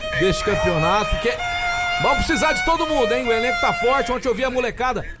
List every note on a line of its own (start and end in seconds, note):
0.00 1.38 D#5
1.38 2.27 F5
2.27 2.73 F#5
2.75 3.22 D#5
3.24 4.16 F5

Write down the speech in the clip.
deste campeonato, porque vamos precisar de todo mundo, hein? O elenco tá forte, ontem eu vi a molecada,